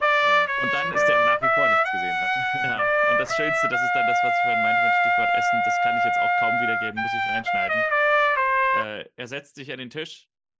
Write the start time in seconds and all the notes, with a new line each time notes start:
0.01 D5
0.47 C#5
0.94 D5
1.41 E5
1.85 F#5
2.77 D5
3.29 E5
3.71 F5
6.96 G5
7.45 F5
7.68 D#5
7.90 D5
8.36 C5